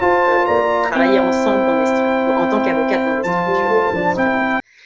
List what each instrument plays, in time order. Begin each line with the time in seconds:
0.00 trombone F4, tuba F4, horn C5, trumpet A5
0.45 tuba A#3, horn D5, trumpet A#5
0.92 tuba C4, trombone E4, horn C5, trumpet G5
3.23 tuba F3, trombone F4, trumpet A5
3.46 tuba G3
3.68 tuba A3
3.92 tuba F3, trombone D4
4.15 tuba C4, trombone E4, trumpet G5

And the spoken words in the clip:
euh, travaillé ensemble dans des en tant qu'avocates dans des structures euh, différentes.